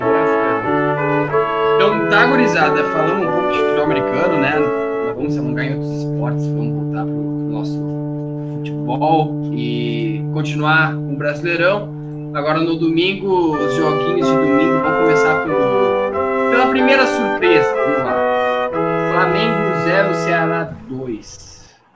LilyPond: <<
  \new Staff \with { instrumentName = "trumpet" } { \time 4/4 \tempo 4 = 93 a'4. b'8 cis''4 b'4 | a'4 d''4 e''2 | fis''1~ | fis''1~ |
fis''1~ | fis''4 d''4 e''4 f''4 | d''4 e''4 g''4 fis''8 e''8 | dis''4 e''2. | }
  \new Staff \with { instrumentName = "horn" } { \time 4/4 e'4 fis'8 gis'8 a'4 gis'4 | a'8 gis'8 fis'4 b'4 a'4~ | a'1~ | a'1~ |
a'1~ | a'4 g'2 a'4 | g'2. c''4 | b'1 | }
  \new Staff \with { instrumentName = "trombone" } { \time 4/4 cis'4 d'4 e'4. d'8 | cis'4 d'2 cis'4 | d'1~ | d'1~ |
d'1~ | d'2 c'2 | b4 c'4 d'4 a'8 g'8 | fis'4 gis'2. | }
  \new Staff \with { instrumentName = "tuba" } { \time 4/4 a4 d4 a4 e4 | fis4 b8 a8 g4 a4 | d1~ | d1~ |
d1~ | d4 b4 c'4 a4 | g4 c'4 b4 a4 | b4 e2. | }
>>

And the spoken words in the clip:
o Brasileirão. Então, tá, gurizada, falamos um pouco de futebol americano, né? Não vamos se alongar em outros esportes, vamos voltar para o nosso futebol e continuar com o Brasileirão. Agora, no domingo, os joguinhos de domingo vão começar pelo, pela primeira surpresa. Vamos lá. Flamengo 0, Ceará 2.